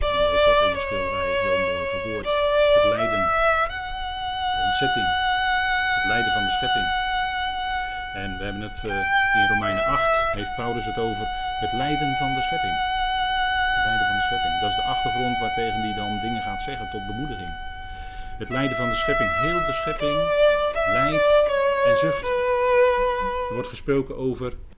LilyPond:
\new Staff \with { instrumentName = "violin" } { \time 4/4 \tempo 4 = 81 d''4 cis''2 d''4 | e''4 fis''2.~ | fis''1 | g''4 e''4 fis''2~ |
fis''1~ | fis''1~ | fis''4 e''2 d''4 | e''8 d''8 cis''4 b'2 | }